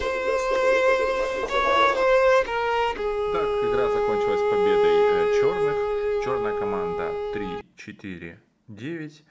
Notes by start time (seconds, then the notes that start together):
0.00 C5
1.48 C#5
1.95 C5
2.46 A#4
2.96 G#4